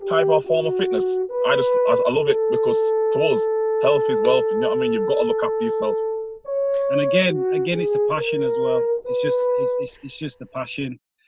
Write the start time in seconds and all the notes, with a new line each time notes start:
0.00 G4
0.44 F#4
1.29 B4
2.13 A4
6.44 C#5
7.27 F#4
7.71 G#4
8.17 A#4
9.05 B4